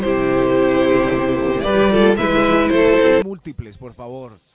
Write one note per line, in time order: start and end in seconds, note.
0.00 1.64 C3
0.00 1.63 E4
0.00 1.64 G4
0.00 1.60 C5
1.60 2.15 G3
1.60 1.90 G4
1.60 1.91 B4
1.60 2.14 D5
1.90 2.17 F4
1.90 2.17 A4
2.15 2.69 G#3
2.15 3.22 E4
2.15 2.71 B4
2.15 2.68 E5
2.68 2.97 A3
2.68 3.22 A4
2.68 3.22 C5
3.01 3.22 C4